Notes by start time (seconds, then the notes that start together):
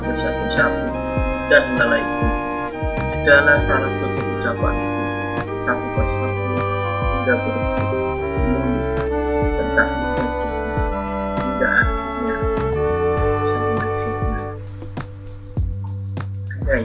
0.00 D#4 A#4 G5
0.47 C#4
0.89 C4 C5 G#5
1.81 D4 F4 A#4
2.71 D#4 G5
3.67 G4
4.55 D4 F4 G#5
5.44 D#4 G4 G5
5.93 C5
6.33 B3 D5
6.83 F4
7.27 C4 D#4 C5
8.19 C#4 E4 A#4
8.62 A4
9.08 D4 F#5
9.55 C#4
10.00 B3 B4
10.46 A3
10.91 G3 E5
11.82 A3 C#4 A4
12.74 D3 F#4 D5